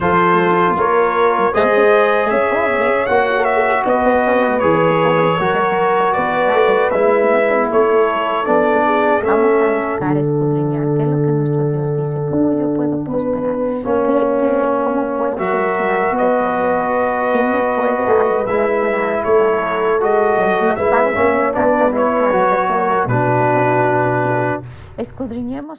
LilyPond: <<
  \new Staff \with { instrumentName = "trumpet" } { \time 4/4 \tempo 4 = 78 c''4 cis''4 dis''4 e''4 | fis''8 e''8 dis''4 cis''2 | d''4 e''4 cis''4 d''4 | e''4 fis''2.~ |
fis''1 | e''4 dis''2. | e''4 cis''4 dis''4 e''4 | d''8 cis''4. b'2 | }
  \new Staff \with { instrumentName = "horn" } { \time 4/4 a'4 ais'4 c''4 cis''4~ | cis''4 b'2 ais'4 | b'2 a'4. gis'8 | a'1~ |
a'4 b'4 cis''2 | ais'4 b'2.~ | b'4 a'2 b'8 cis''8 | b'4. ais'8 fis'2 | }
  \new Staff \with { instrumentName = "trombone" } { \time 4/4 f'2 gis'2 | fis'2 gis'4 fis'4~ | fis'4 e'2 d'4 | cis'4 d'2.~ |
d'2 cis'2 | fis'1 | e'2 fis'4 e'8 cis'8 | d'8 e'8 fis'4 d'2 | }
  \new Staff \with { instrumentName = "tuba" } { \time 4/4 f4 ais4 gis4 cis'4 | ais4 b4 e4 fis4 | b8 a8 gis4 a4 b4 | a4 d2. |
d'4 b4 ais2 | fis4 b2~ b8 a8 | gis4 a4 gis8 fis8 gis8 ais8 | b4 fis4 b,2 | }
>>